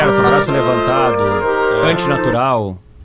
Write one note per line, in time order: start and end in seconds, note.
0.00 0.46 G3
0.00 0.45 G4
0.00 0.46 A#4
0.00 0.47 D5
0.45 0.93 A3
0.45 1.16 F4
0.45 1.17 C5
0.45 0.94 D#5
0.94 1.40 A#3
0.94 1.40 D5
1.18 1.30 G4
1.18 1.88 A#4
1.30 1.42 G#4
1.40 1.88 D#3
1.40 1.92 G4
1.40 2.34 C5
1.88 2.36 F3
1.88 2.14 F4
1.88 2.35 A4
2.14 2.36 D#4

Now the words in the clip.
aberto, braço, levantado, É. antinatural.